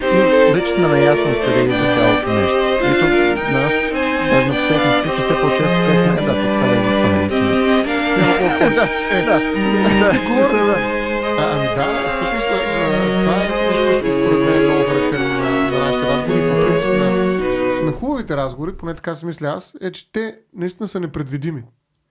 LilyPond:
<<
  \new Staff \with { instrumentName = "violin" } { \time 4/4 \tempo 4 = 107 c''4 d''2 g''4 | dis''4 f''4 g''4 gis''4 | g''8 f''8 dis''2 d''4~ | d''4 dis''4 f''4 g''4~ |
g''4 ais''4 gis''2 | dis''4 f''2 dis''4~ | dis''4 cis''2 fis''8 e''8 | dis''4 cis''2 b'4 | }
  \new Staff \with { instrumentName = "violin" } { \time 4/4 g'8 a'8 ais'4. c''8 d''4 | c''4. ais'4. c''4 | d''4 c''2 b'4~ | b'4 g'4 ais'2~ |
ais'2 c''2~ | c''4 cis''2. | c''4 gis'2 fis'4~ | fis'4 gis'4 fis'2 | }
  \new Staff \with { instrumentName = "viola" } { \time 4/4 dis'4 f'4. dis'8 d'4 | g'4 f'4 dis'2 | d'4 g'4 gis'4 d'4~ | d'4 c'4 d'4 dis'4~ |
dis'1 | gis'2 ais'2 | gis'8 fis'8 e'4. dis'8 cis'4 | b4. ais16 gis16 ais4 dis'4 | }
  \new Staff \with { instrumentName = "cello" } { \time 4/4 c'4 ais4 a4 b4 | c'4 d'4 dis'4 c'4 | b4 c'4 f4 g4~ | g4 c'4 ais4 dis'4~ |
dis'4 g4 gis2~ | gis4 cis'8 c'8 ais8 gis8 fis4 | gis4 cis4 cis'8 b8 ais4 | b4 e4 fis4 b,4 | }
>>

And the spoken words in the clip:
но вече сме наясно откъде идва цялото нещо. И то на нас даже напоследък ни се случва все по-често, където сме, е да, то това е за това. И то... Няма колко повече. да, Е, да, да, да. го. А, ами да, да, всъщност това е нещо също според мен е много характерно на, на нашите разговори и по принцип на, на хубавите разговори, поне така си мисля аз, е, че те наистина са непредвидими.